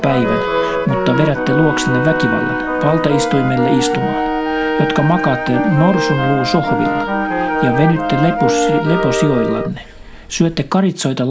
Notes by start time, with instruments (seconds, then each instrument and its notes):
0.00 bassoon G#3, clarinet B3, oboe B4, flute E5
0.19 bassoon F#3, clarinet G#4, flute D#5
0.45 bassoon E3, flute C#5
0.87 bassoon F#3, clarinet F#4, oboe A#4
1.09 clarinet E4
1.32 bassoon B2, clarinet D#4, oboe F#4, flute B4
2.64 bassoon B3, flute D#5
3.06 bassoon A#3, oboe B4, flute F5
3.30 bassoon G#3
3.51 bassoon A#3, clarinet D4, oboe A#4
3.76 flute F#5
3.97 bassoon D#3, clarinet D#4
4.43 flute G5
5.28 bassoon D#4
5.51 bassoon D4
5.70 bassoon C4, oboe C5
5.92 bassoon A#3
6.16 bassoon G#3, flute F5
6.62 bassoon A#3, clarinet D4, oboe A#4
6.82 bassoon G#3
7.05 bassoon G3, clarinet D#4, flute G5
7.28 bassoon F3, oboe G#4
7.47 bassoon D#3, oboe A#4
7.73 oboe G4
7.93 bassoon G#3, oboe C5, flute F5
8.36 bassoon A#3, clarinet D4, oboe A#4
8.82 bassoon D#3, clarinet G4, flute D#5